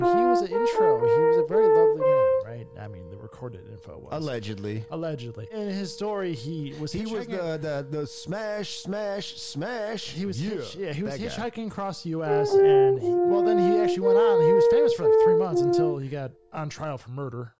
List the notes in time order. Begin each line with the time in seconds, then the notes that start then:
0.00 F4
0.51 A#4
0.75 A4
0.99 A#4
1.50 A4
1.98 C5
2.46 A#4
12.25 G#4
12.50 G4
13.02 F4
14.01 A#4
15.00 A4
15.51 F4